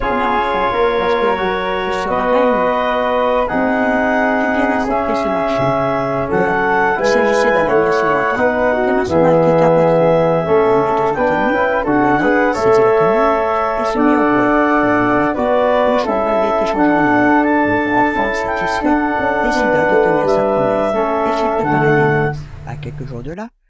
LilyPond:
<<
  \new Staff \with { instrumentName = "clarinet" } { \time 4/4 \tempo 4 = 86 cis''2. dis''4~ | dis''4 fis''2 e''4~ | e''4 fis''4 gis''4 fis''4~ | fis''4 e''2. |
g''4 fis''4 e''2 | fis''2 d''4 e''4 | fis''4 a''4. g''8 fis''4~ | fis''4 e''2 fis''4 | }
  \new Staff \with { instrumentName = "flute" } { \time 4/4 gis'4 ais'2 b'4~ | b'4 gis'2.~ | gis'4 a'4 b'4 cis''4 | b'8 fis'8 gis'2 a'4 |
b'4 a'8 b'8 cis''2 | d''2 b'4 a'4~ | a'1 | b'2 a'2 | }
  \new Staff \with { instrumentName = "trombone" } { \time 4/4 f'2 fis'2~ | fis'4 dis'2 cis'4~ | cis'2 e'2 | dis'4 b2 cis'4 |
d'8 e'8 fis'8 gis'8 a'2~ | a'2 fis'4 e'4 | d'2 e'4 d'4~ | d'2 cis'4 a4 | }
  \new Staff \with { instrumentName = "tuba" } { \time 4/4 cis'4 ais4 fis4 b4~ | b4 c'2 cis'4 | cis4 fis4 gis4 a4 | b4 e2 a4 |
b8 cis'8 d'4 a2 | d'2 b4 cis'4 | d'2 cis'4 d'8 cis'8 | b8 a8 g4 a4 d4 | }
>>